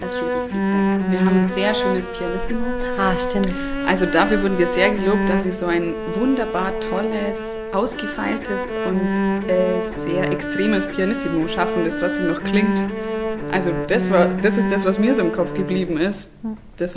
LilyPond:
\new Staff \with { instrumentName = "cello" } { \time 4/4 \tempo 4 = 121 b4 g4 fis4 b4 | ais4 b2 cis'4 | d'4 b4 g4 a4~ | a1 |
d'8 cis'8 b8 a8 g4 a4 | d4 d'4 cis'4 a4 | d'4 g4 a4 d4 | fis4 g4 a4 d4 | }